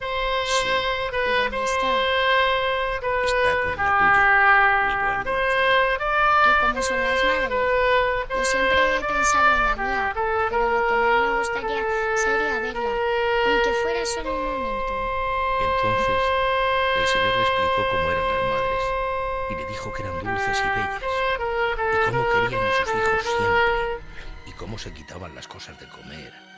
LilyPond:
\new Staff \with { instrumentName = "oboe" } { \time 4/4 \tempo 4 = 80 c''4. b'8 c''2 | b'4 g'2 c''4 | d''4 c''4 b'4 c''4 | d''4 g'8 a'8 ais'4. a'8~ |
a'4 ais'2 c''4~ | c''1~ | c''2. g'4 | c''8 ais'8 a'8 ais'8 c''8 a'8 ais'4 | }